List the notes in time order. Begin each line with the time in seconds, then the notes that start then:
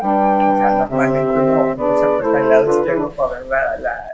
0.00 G3 D4 B4 G5
0.87 C3 C4 G4 E5
1.34 C4
1.77 B3 D4 G#4 D5
2.20 A3 E4 A4 C5
2.63 D3 F4 B4
2.85 E3 E4 G#4
2.97 D4